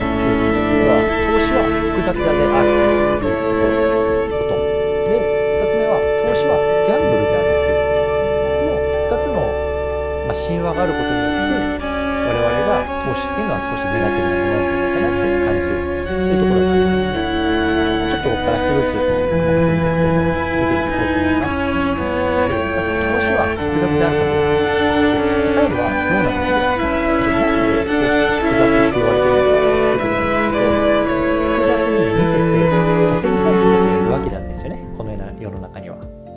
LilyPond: <<
  \new Staff \with { instrumentName = "violin" } { \time 4/4 \tempo 4 = 56 e''2 d''4 cis''4 | d''1~ | d''2 fis''4 gis''4~ | gis''2. fis''4~ |
fis''2 gis''2~ | gis''4 g''4 fis''2 | g''8 fis''8 e''4 fis''8 e''8 d''4 | e''8 d''8 cis''4 b'4 a'4 | }
  \new Staff \with { instrumentName = "violin" } { \time 4/4 a'2 b'4 a'4~ | a'1~ | a'2. d''4 | cis''1~ |
cis''4 b'2. | cis''2 a'2 | b'4. a'4. b'4~ | b'4. a'4 gis'8 fis'4 | }
  \new Staff \with { instrumentName = "viola" } { \time 4/4 cis'8 d'8 e'4 f'4 e'4 | fis'1~ | fis'1~ | fis'4 f'2 fis'4 |
e'4 dis'4 e'2~ | e'2 d'2~ | d'4 e'4 d'8 e'8 fis'4 | e'2~ e'8 d'8 cis'4 | }
  \new Staff \with { instrumentName = "cello" } { \time 4/4 a,4 a4 gis4 a4 | d1~ | d2 d'4 cis'8 b8 | cis'2. fis4 |
a4 b4 e4 e'8 dis'8 | cis'8 b8 a4 d4 d'8 cis'8 | b4 cis'4 d'8 cis'8 b8 a8 | gis4 a4 e4 fis4 | }
>>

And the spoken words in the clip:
で1つ目は投資は複雑である っていうところこと で2つ目は投資はギャンブルであるっていうこ とこの2つの、ま、神話があることによって我々が投資っていうのは少しネガティブなものなんじゃないかなって感じるっていうところだと思うんですね。でちょっとここから一人ずつ細かく見ていくと思う見ていこうと思います。でまず投資は複雑であるかどうかで答えはノーなんですよ。じゃあなんで投資って複雑って言われてるのかっていうことなんですけど複雑に見せて稼ぎたい人たちがいるわけなんですよねこの世の中には。